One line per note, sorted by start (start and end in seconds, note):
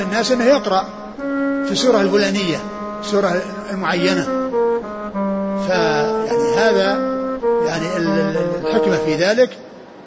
0.00 1.15 G#3
1.16 1.73 C#4
1.73 2.32 C#3
2.34 3.93 G#3
3.93 4.23 C#4
4.24 4.50 C4
4.50 4.80 A#3
4.81 5.10 G#3
5.12 5.71 G3
5.71 6.27 A3
6.27 6.82 A#3
6.82 7.40 C4
7.41 7.70 A#3
7.73 8.03 G#3
8.03 8.32 G3
8.33 8.60 F3
8.60 9.18 D#3